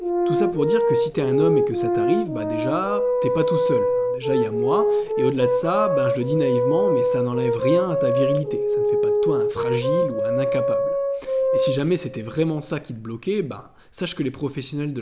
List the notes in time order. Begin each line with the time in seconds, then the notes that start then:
0.00 F4
0.54 A#4
1.14 G#4
1.70 F4
2.26 D#4
2.82 B4
4.22 A4
4.49 G#4
5.06 A4
5.37 B4
5.62 C#5
6.19 B4
7.32 A#4
7.59 C5
7.86 C#5
8.43 G#4
9.55 A#4
9.81 C5
10.09 C#5
11.25 C5